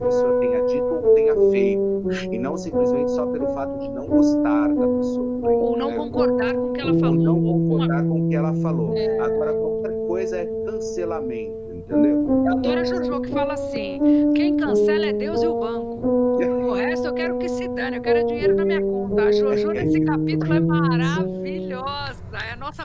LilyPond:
\new Staff \with { instrumentName = "tuba" } { \time 4/4 \tempo 4 = 88 b4. a8 g4 fis4 | b4 cis'4 d'4 b4 | ais4 b4 e2~ | e4 a2.~ |
a4. d'8 c'8 b4 cis'8~ | cis'8 d'4 gis4 ais4 b8~ | b2~ b8 ais8 g4 | gis4 dis4 e4 fis4 | }